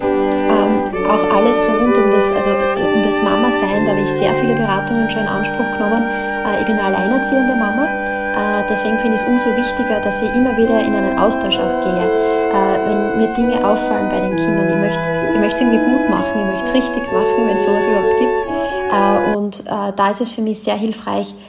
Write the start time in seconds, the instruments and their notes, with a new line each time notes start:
0.00 tuba G3, horn B3, violin D4, flute G4
0.91 tuba F#3, horn D4, violin A4, flute D5
1.84 tuba G3, horn G4, violin B4
2.32 violin C5
2.76 tuba D4, violin D5, flute A5
3.68 tuba D3, horn F#4, violin C5
4.17 flute G5
4.61 tuba G3, horn D4, violin A#4
7.83 violin B4
10.62 tuba C4, horn E4, violin C5
11.52 tuba B3, flute F#5
11.97 tuba A3
13.38 tuba B3, horn D#4, violin B4
14.29 tuba E3, horn E4, flute G#5
15.25 tuba E4
15.68 tuba D#4
16.16 tuba C#4, violin C#5
16.61 tuba B3
17.05 tuba A3, horn F#4, flute A5
17.53 tuba G#3
18.00 tuba A3
18.45 tuba C#4, horn E4, flute G#5
18.71 horn F#4
18.90 horn F4, violin B4